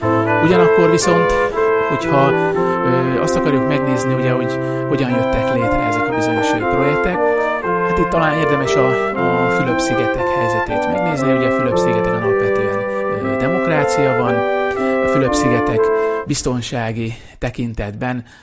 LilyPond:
<<
  \new Staff \with { instrumentName = "trumpet" } { \time 4/4 \tempo 4 = 118 a'8 b'8 c''4 d''4 c''4 | b'4 a'4 g'2~ | g'2 g''4 f''4 | g''4 f''4 d''4 c''4 |
d''4 e''4 f''4 g''4 | a''4 g''8 f''8 e''4 d''4~ | d''2 e''4 f''4 | g''4 e''4 d''4 c''4 | }
  \new Staff \with { instrumentName = "horn" } { \time 4/4 e'4 a'4 b'4 a'4 | g'4. f'4. e'8 d'8 | e'2 c''4. ais'8~ | ais'4 a'4 ais'4 a'4 |
ais'2 a'4 c''4~ | c''4 d''4 c''2 | b'2 c''2 | d''4 c''4 a'2 | }
  \new Staff \with { instrumentName = "trombone" } { \time 4/4 c'8 d'8 e'4 f'4 e'4~ | e'8 d'8 c'2.~ | c'2 e'4 f'4 | dis'8 d'8 c'4 d'8 dis'8 f'4~ |
f'4 g'4 c'4. g'8 | f'4 d'4 g'4 a'4 | g'2. a'4 | g'2 f'4 e'4 | }
  \new Staff \with { instrumentName = "tuba" } { \time 4/4 a,4 a4 gis4 a4 | e4 f4 c'2 | c2 c'4 d'4 | dis'4 f'4 ais4 f4 |
ais8 a16 ais16 g4 f4 e'4 | f'4 b4 c'4 f4 | g2 c'4 b8 a8 | b4 c'4 d'4 a4 | }
>>